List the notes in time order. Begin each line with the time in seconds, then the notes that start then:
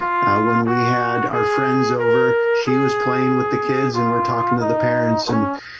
0.00 F4
0.66 F#4
1.32 G#4
1.98 A#4
2.66 G#4
3.94 F4
4.60 D#4
5.30 C#4